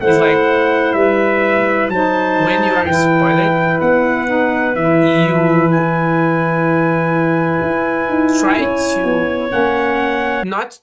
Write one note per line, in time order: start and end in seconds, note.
0.00 0.94 A3
0.00 1.91 E4
0.00 0.96 C5
0.00 0.93 F#5
0.93 1.88 G3
0.93 1.92 B4
0.93 1.88 E5
1.88 2.83 F#3
1.88 2.86 D#4
1.88 2.85 C5
1.88 2.85 A5
2.84 3.79 E3
2.84 4.26 E4
2.84 8.57 B4
2.84 3.80 G5
3.81 4.75 B3
3.81 4.75 F#5
4.26 4.73 D#4
4.75 7.61 E3
4.75 9.48 E4
4.75 5.70 E5
5.70 9.51 G#5
7.61 8.08 E4
8.08 8.55 D#4
8.58 9.04 C#4
8.58 10.43 C#5
9.04 9.51 B3
9.48 10.43 A#3
9.48 10.43 C#4
9.48 10.43 F#5